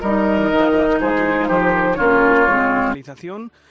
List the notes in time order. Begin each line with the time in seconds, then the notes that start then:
0.00 G3 D#4 A#4 D#5
0.51 D#3
1.00 G#3 G#4 C5
1.48 F3 G4
1.94 A#3 C#4 F4 C#5
2.48 G#3 C4